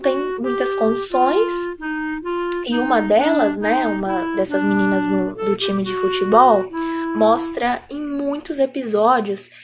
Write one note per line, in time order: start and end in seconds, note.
0.00 0.41 F#4
0.41 1.08 G4
1.09 1.77 F4
1.77 2.21 D#4
2.21 2.66 F4
2.68 3.13 D#4
3.16 3.58 D4
3.58 4.03 D#4
4.04 4.47 E4
4.47 5.35 D4
5.35 5.57 A4
5.59 5.81 G4
5.82 6.69 F#4
6.69 7.59 E4